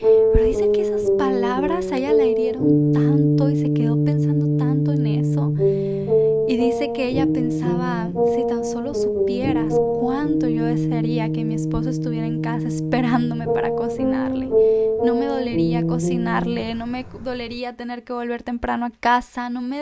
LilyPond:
\new Staff \with { instrumentName = "tuba" } { \time 4/4 \tempo 4 = 116 a4 gis4 g4 fis4 | a4 d2.~ | d2~ d8. g4 a16~ | a8. ais4 dis4 f4 ais16~ |
ais4~ ais16 gis8 g8 dis8 ais4 dis16~ | dis1~ | dis2 ais4 c'4 | a4 ais4 e4 f4 | }